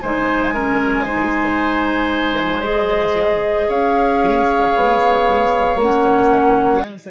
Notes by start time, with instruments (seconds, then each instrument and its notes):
0.00 bassoon G#3, clarinet D#4, oboe C5, flute G#5
0.53 clarinet C#4, oboe A#4
1.04 clarinet D#4, oboe C5
2.62 clarinet G#4, flute D#5
3.68 bassoon C#4, oboe C#5, flute F5
4.75 bassoon B3
5.75 bassoon A#3
5.81 clarinet C#4, flute F#5